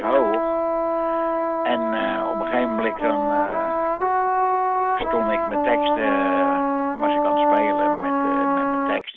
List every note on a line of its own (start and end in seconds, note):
0.00 2.98 E4
2.98 3.48 D4
3.51 4.00 E4
4.00 5.00 F#4
5.02 5.51 E4
5.51 5.99 D4
5.99 6.98 C#4
6.98 7.98 D4
8.00 9.00 C#4